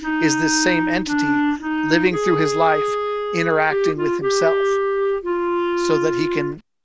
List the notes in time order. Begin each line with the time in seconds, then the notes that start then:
0.00 D#4
1.05 D4
1.59 D#4
2.10 G#4
3.68 G4
3.95 F4
4.20 G4
5.22 F4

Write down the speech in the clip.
is this same entity living through his life, interacting with himself so that he can